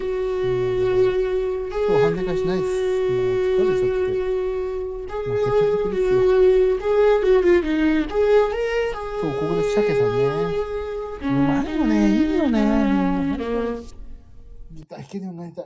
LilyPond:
\new Staff \with { instrumentName = "viola" } { \time 4/4 \tempo 4 = 139 fis'1 | gis'4 fis'2.~ | fis'2.~ fis'8. gis'16~ | gis'4.~ gis'16 fis'2 gis'16~ |
gis'8. fis'8 f'8 dis'4 gis'4 ais'16~ | ais'8. gis'2.~ gis'16~ | gis'2 cis'4 dis'4~ | dis'4 cis'2 ais4 | }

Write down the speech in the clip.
もうだから、今日反省会しないです。もう疲れちゃって。もうヘトヘトですよ。そう、ここで。鮭さんね。うまいよね。いいよね。みんな、本当に。ギター弾けるようになりたい。